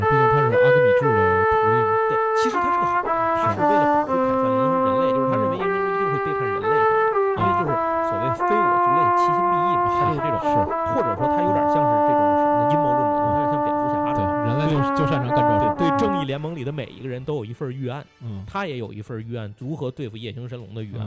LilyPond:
\new Staff \with { instrumentName = "trombone" } { \time 4/4 \tempo 4 = 118 a'4 b'4 a'2~ | a'4 f'4 e'4 d'4 | c'2. g'4~ | g'4 a'4 g'8 f'8 e'4~ |
e'8 f'2.~ f'8 | e'8 d'8 e'4 d'2~ | d'1~ | d'4 cis'4 d'4 cis'4 | }